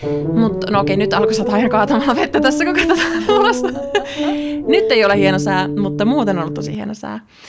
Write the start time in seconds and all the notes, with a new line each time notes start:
0.02 D3
0.23 E3
0.47 F#3
0.73 D3
0.94 G3
1.16 A3
1.40 B3
1.83 C#4
2.34 D4
2.78 E4
3.27 B3
3.72 C#4
4.16 D4
4.65 A3
5.13 D3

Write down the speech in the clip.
mutta no okei, nyt alkoi sataa ihan kaatamalla vettä tässä, kun katsotaan ulos. nyt ei ole hieno sää, mutta muuten on ollut tosi hieno sää.